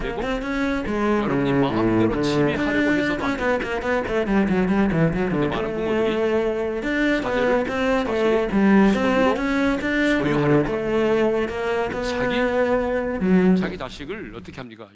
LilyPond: \new Staff \with { instrumentName = "cello" } { \time 4/4 \tempo 4 = 141 ais8 c'8 cis'4 gis4 cis4 | a,4 d4 d'4. cis'8 | b8 ais8 b8 a8 g8 fis8 g8 e8 | fis8 d8 a2. |
d'4 b4 c'4 a4 | g4 c'4 cis'4 d'4 | d4 a2 ais4 | b2. fis4 | }